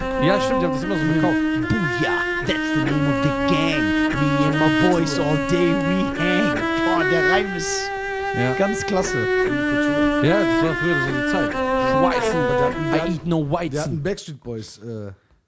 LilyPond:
\new Staff \with { instrumentName = "cello" } { \time 4/4 \tempo 4 = 146 c'2 dis'2 | f'2 dis'4 cis'4~ | cis'4 dis'4 cis'4 dis'4 | cis'2. d'4 |
e'4 fis'4 g'2~ | g'2 fis'4 d'4~ | d'4 e'4 f'4 d'4 | c'4. b16 a16 b4 e'4 | }